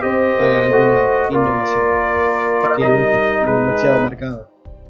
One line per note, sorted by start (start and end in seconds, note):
0.00 0.35 C4
0.00 0.65 G4
0.00 1.30 C5
0.00 1.32 D#5
0.38 0.68 A#3
0.68 1.33 A3
0.68 1.32 F#4
1.30 2.79 A#3
1.30 2.79 F4
1.30 3.42 A#4
1.30 2.79 D5
2.79 3.46 G3
2.79 4.09 D#4
2.79 3.45 D#5
3.43 4.09 G#3
3.43 4.08 G#4
3.43 4.09 B4